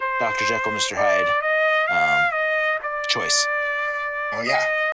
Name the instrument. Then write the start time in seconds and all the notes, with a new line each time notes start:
trumpet
0.00 C5
0.96 D5
1.41 D#5
1.87 F5
2.31 D#5
2.82 D5
4.45 D#5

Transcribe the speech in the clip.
Doctor Jekyll, Mister Hyde um, choice. Oh, yeah.